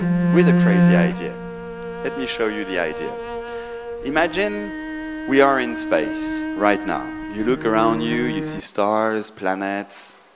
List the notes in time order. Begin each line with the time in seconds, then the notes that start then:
0.00 F3
1.12 A#3
4.20 D#4
7.48 D#3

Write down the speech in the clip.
with a crazy idea. Let me show you the idea. Imagine we are in space right now. You look around you, you see stars, planets,